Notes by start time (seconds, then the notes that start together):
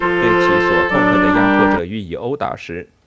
0.00 F3 F4 A4 C5
0.89 F#3 D4 D5
1.32 G3 G4 A#4